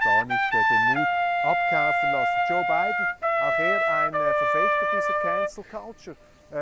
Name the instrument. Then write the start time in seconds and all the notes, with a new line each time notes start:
trumpet
0.00 A5
0.29 G5
0.51 A5
0.95 F5
3.22 E5
4.12 D5